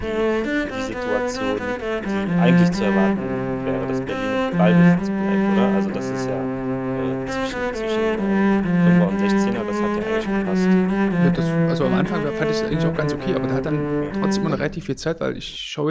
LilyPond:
\new Staff \with { instrumentName = "cello" } { \time 4/4 \tempo 4 = 132 a4 d'8 c'8 b4 c'8 b8 | a8 g8 f4 g4 c4~ | c4 c'4 f4 g4~ | g4 c2. |
c'8 b8 a4 g4 f4 | g4 gis4 a8 g8 fis4 | g8 f8 e4 fis8 gis8 a4 | e8 d8 c4 d4 g4 | }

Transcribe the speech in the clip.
die, für die Situation, die eigentlich zu erwarten wäre, dass Berlin im Ballbesitz bleibt, oder? Also das ist ja äh, zwischen, zwischen äh, 5er und 16er, das hat ja eigentlich gepasst. Das, also am Anfang fand ich es eigentlich auch ganz okay, aber der hat dann Ja. trotzdem immer noch relativ viel Zeit, weil ich schaue